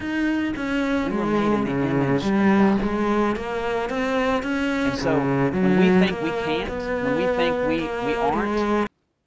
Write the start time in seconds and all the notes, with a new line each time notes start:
0.00 D#4
0.56 C#4
1.11 G#3
1.66 C#3
2.21 G3
2.82 G#3
3.35 A#3
3.89 C4
4.43 C#4
5.01 C#3
5.52 F#3
6.08 A#3
6.68 B3
7.79 A#3
8.33 G#3